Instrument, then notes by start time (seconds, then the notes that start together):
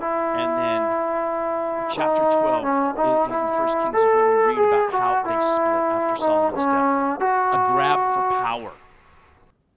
trombone
0.00 E4
1.97 D#4
2.61 C#4
2.96 D#4
3.29 E4
3.93 A4
4.56 G#4
4.92 F#4
5.24 E4
6.19 D#4
6.55 C#4
7.19 F#4